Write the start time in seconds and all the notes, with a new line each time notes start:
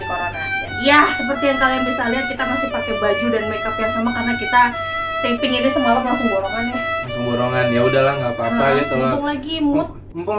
0.00 A5
0.33 G5
0.67 F#5
1.34 E5
2.02 F#5
2.38 E5
2.70 D5
3.39 E5
4.04 F#5
4.71 E5
5.38 D5
6.06 E5
6.44 F#5
6.71 E5
7.07 D5
8.43 E5